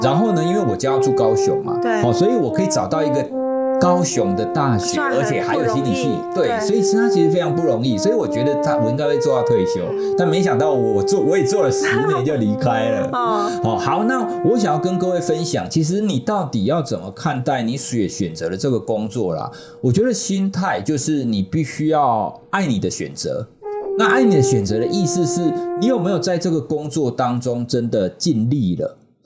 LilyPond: \new Staff \with { instrumentName = "horn" } { \time 4/4 \tempo 4 = 73 f'4 g'4 f'4 dis'8 d'8 | c'4 f'2. | g'4 f'8 dis'8 d'4 ais'4 | g'2. c'4 |
f'2. ais'4~ | ais'1~ | ais'1~ | ais'8. gis'16 g'4 f'2 | }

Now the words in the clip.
然后呢，因为我家要住高雄嘛，对，哦，所以我可以找到一个。高雄的大学，而且还有心理系，对，对，所以其实他其实非常不容易，所以我觉得他我应该会做到退休，嗯、但没想到我做我也做了十年就离开了。哦，好，好，那我想要跟各位分享，其实你到底要怎么看待你选选择的这个工作啦？我觉得心态就是你必须要爱你的选择。那爱你的选择的意思是你有没有在这个工作当中真的尽力了？